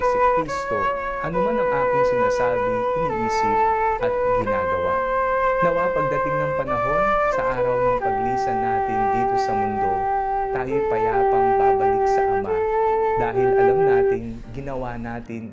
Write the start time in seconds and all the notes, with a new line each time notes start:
0.00 B4
0.47 C#5
1.32 B4
3.09 A4
3.99 B4
4.45 C5
6.66 D5
7.32 C5
7.55 B4
7.99 G4
10.69 A4
11.12 G4
12.46 A4
13.32 G4